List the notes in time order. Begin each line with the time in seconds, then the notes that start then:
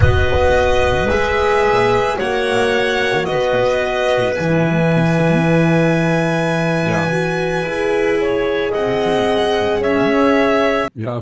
0.00 B3 F#4 B4 D#5
1.09 G#3 G#4 E5
2.16 A#3 F#4 C#5 F#5
3.25 B3 B4 D#5
4.34 E3 E4 G#5
7.10 F#4
7.62 E4 G#4
8.20 C#5
8.70 C4 D#5 F#5
9.80 C#4 C#5 E5